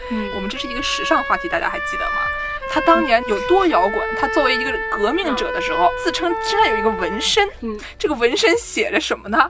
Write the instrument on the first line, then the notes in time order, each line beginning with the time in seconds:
oboe
0.00 B4
0.54 C#5
1.61 D5
2.61 C5
3.15 B4
3.68 A4
5.26 B4
6.28 A4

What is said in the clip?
嗯我们这是一个时尚话题，大家还记得吗？他当年有多摇滚？他作为一个革命者的时候，自称身上有一个纹身，嗯，这个纹身写着什么呢？